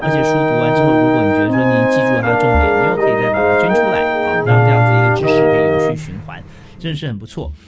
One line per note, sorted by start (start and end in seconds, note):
0.00 0.75 D#3
0.00 2.22 D#4
0.00 1.50 A#4
0.00 1.49 G5
0.75 1.47 D#4
1.47 2.21 C4
1.47 2.23 C5
1.47 2.22 G#5
2.22 2.59 A#3
2.22 2.97 D4
2.22 3.35 A#4
2.22 2.96 F5
2.59 2.96 G#3
2.96 3.33 G3
2.96 4.47 D#4
2.96 3.33 D#5
3.33 3.71 G#3
3.33 3.70 C5
3.33 3.69 F5
3.69 4.44 A#3
3.69 4.07 A#4
3.69 4.43 G5
4.11 4.83 G#4
4.44 5.18 A#2
4.44 5.21 D4
4.44 5.19 F5
4.83 5.94 G4
5.20 5.94 D#3
5.20 5.96 A#3
5.20 5.97 D#5